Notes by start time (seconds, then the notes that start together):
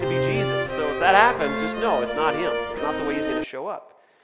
0.00 C3 D#4 G4 C5
0.33 F4 D5
0.65 C4 G4 C5 D#5
1.03 A#3
1.37 A3 F4 F5
1.73 D#5
2.05 A#3 A#4 D5
2.76 C4 D#4 D#5
3.12 A4